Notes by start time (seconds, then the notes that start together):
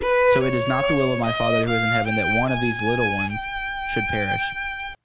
0.02 B4
0.40 C#5
1.23 D#5
1.67 F5
2.05 G5
2.47 G#5
3.29 G5